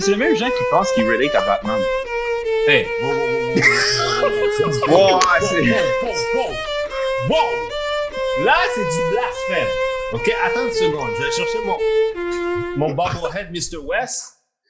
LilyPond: \new Staff \with { instrumentName = "violin" } { \time 4/4 \tempo 4 = 148 g'8 a'8 b'4 c''4 d''4 | c''4 ais'4 a'4 ais'4~ | ais'4 gis'2.~ | gis'4 cis''4 c''4 ais'4 |
dis''8 d''8 c''4 ais'4 d''4 | c''4 b'2 c''4~ | c''4 ais'4. a'8 ais'4~ | ais'4 a'4 f'2 | }